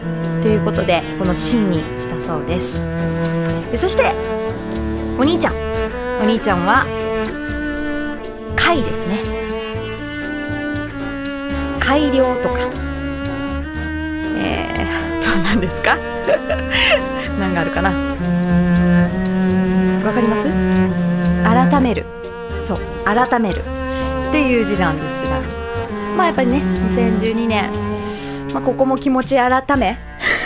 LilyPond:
\new Staff \with { instrumentName = "cello" } { \time 4/4 \tempo 4 = 66 e4 dis4 b,4 e4 | a4 a,4 a8 b8 cis'8 a8 | d'4 a2 d'4 | cis'4 b4 cis'4 dis'4 |
e'4 ais4 c'4 cis'4 | f4 fis4 gis8 fis8 f4 | ais2 c'4 cis'8 c'8 | ais8 gis8 fis4 gis4 cis4 | }